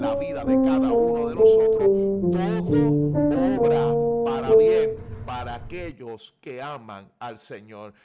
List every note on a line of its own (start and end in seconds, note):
0.00 0.44 C#4
0.46 0.89 C4
0.89 1.34 A#3
1.37 1.80 A3
1.80 2.21 G3
2.21 2.66 F3
2.68 3.12 D3
3.14 3.34 D4
3.34 3.56 C4
3.57 4.46 A#3
4.47 4.92 A3